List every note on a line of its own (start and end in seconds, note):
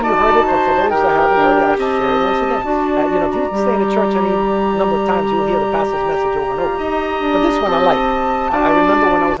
0.00 1.30 D#4
0.00 0.90 F#4
0.00 0.46 D5
0.00 0.89 A5
0.46 0.90 C5
0.89 2.63 G4
0.89 1.77 A#4
0.89 1.76 G5
1.35 1.77 D4
1.77 2.63 C4
1.77 2.64 D#5
1.77 3.30 A5
2.63 3.50 D4
2.63 3.50 F#4
2.63 6.77 D5
3.30 7.64 A#5
3.50 5.89 G3
3.50 8.53 G4
5.89 6.55 G4
6.56 6.78 F4
6.77 7.20 D#4
6.77 8.51 D#5
7.20 7.63 D4
7.65 8.52 C4
7.65 9.37 A5
8.52 9.37 D4
8.52 9.37 F#4
8.52 9.37 D5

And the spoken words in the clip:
of you heard it, but for those that haven't heard it, I'll share it once again. Uh, you know, if you stay in a church any number of times, you'll hear the pastor's message over and over. But this one I like. I, I remember when I was